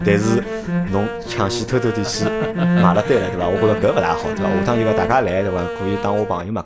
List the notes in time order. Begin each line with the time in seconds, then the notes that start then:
0.00 F3
0.21 G3
0.43 A3
0.66 F3
0.88 A#3
1.25 A#2
1.71 A#3
2.14 A3
2.54 F3
2.95 A#3
3.43 A3
3.82 A#3
4.24 A3
4.36 G3
4.68 A3
5.12 A#3